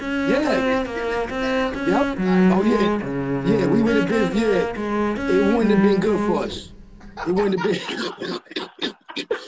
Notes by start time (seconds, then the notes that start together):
0.00 C#4
0.44 C4
0.86 A#3
1.29 C4
1.74 C#4
2.17 F#3
2.57 G#3
3.02 C#3
3.86 C#4
4.10 C4
4.31 A#3
4.76 G#3
5.16 C#4
5.60 G3
6.05 G#3